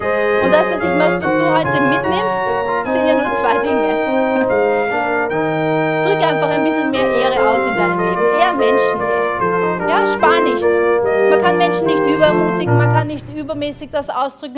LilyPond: <<
  \new Staff \with { instrumentName = "trumpet" } { \time 4/4 \tempo 4 = 147 dis''2 f''4 fis''4 | gis''4 ais''2 gis''4~ | gis''4 g''2 f''4~ | f''4 g''2.~ |
g''4 dis''4 f''4. dis''8 | d''4 dis''4 d''4 c''4 | ais'4 c''4 d''4 dis''4 | d''4 c''2 ais'4 | }
  \new Staff \with { instrumentName = "horn" } { \time 4/4 c''2 cis''4 c''4 | cis''2. c''4 | ais'2 c''2 | ais'1~ |
ais'4 c''2 ais'8 a'8 | ais'4 c''4 ais'4 a'4 | g'4 f'2 g'4 | d'4 g'4 f'2 | }
  \new Staff \with { instrumentName = "trombone" } { \time 4/4 gis'2. fis'4 | f'4 fis'4. f'8 dis'4 | f'4 dis'2. | d'4 dis'2.~ |
dis'4 g'4 c'4 f'4~ | f'2.~ f'8 dis'8 | d'4 c'4 ais2~ | ais2 a4 d'4 | }
  \new Staff \with { instrumentName = "tuba" } { \time 4/4 gis4 fis4 f4 dis4 | cis4 fis4 ais4 c'4 | cis'4 dis'4 c'4 gis4 | ais4 dis2. |
dis'4 c'8 ais8 a8 g8 f4 | ais4 a4 ais4 f4 | g4 a4 ais4 g4 | f4 dis4 f4 ais,4 | }
>>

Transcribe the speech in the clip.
Und das, was ich möchte, was du heute mitnimmst, sind ja nur zwei Dinge. Drück einfach ein bisschen mehr Ehre aus in deinem Leben. Eher Menschen, hey. Ja, spar nicht. Man kann Menschen nicht überermutigen, man kann nicht übermäßig das ausdrücken.